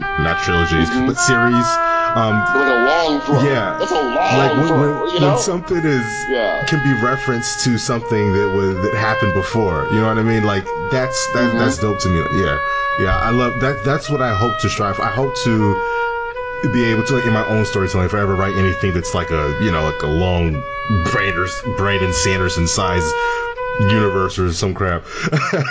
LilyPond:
\new Staff \with { instrumentName = "oboe" } { \time 4/4 \tempo 4 = 79 g'4. f'8 e'4 f'4 | dis'2.~ dis'8 gis'8~ | gis'2~ gis'8 ais'4 c''8~ | c''8 ais'4 gis'8 ais'8 c''4 cis''8~ |
cis''2~ cis''8 dis''4 cis''8 | b'8 ais'4 b'2~ b'8 | cis''4 b'2 cis''4~ | cis''8 b'4. ais'4 b'4 | }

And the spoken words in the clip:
not trilogies, mm-hmm. but series. Um, like a long throw. Yeah, that's a long like when, throw. When, you know? when something is yeah. can be referenced to something that was that happened before. You know what I mean? Like that's that mm-hmm. that's dope to me. Yeah, yeah, I love that. That's what I hope to strive. For. I hope to be able to like in my own storytelling if I ever write anything that's like a you know like a long Brandon Sanderson size universe or some crap.